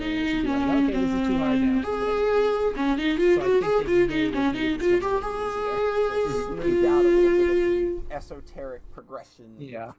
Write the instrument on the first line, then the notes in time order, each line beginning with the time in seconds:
viola
0.00 D#4
0.45 C#4
0.93 C4
1.83 G#4
2.76 C#4
2.98 D#4
3.17 F4
3.41 F#4
3.62 G#4
3.87 F4
4.09 D#4
4.33 C#4
4.54 D#4
4.80 F4
5.01 G4
5.21 G#4
6.62 F4